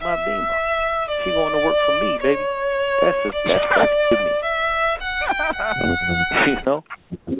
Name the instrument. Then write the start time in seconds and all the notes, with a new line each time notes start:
violin
0.00 E5
1.08 D5
2.20 C#5
3.32 D5
4.42 E5
5.00 F#5
5.28 G5
5.52 F#5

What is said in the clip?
my beamer. She going to work for me, baby. That's a, that's sexy to me. you know.